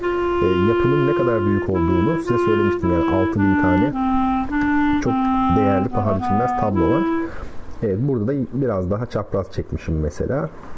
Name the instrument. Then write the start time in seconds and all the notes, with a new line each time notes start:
clarinet
0.00 F4
1.71 E4
2.24 F4
2.79 E4
3.35 D4
3.91 C4
4.48 D4
5.03 C4
5.89 B3
6.03 A3
6.18 B3
6.72 E4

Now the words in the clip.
E, yapının ne kadar büyük olduğunu size söylemiştim. Yani 6000 tane çok değerli paha biçilmez tablo var. Evet burada da biraz daha çapraz çekmişim mesela.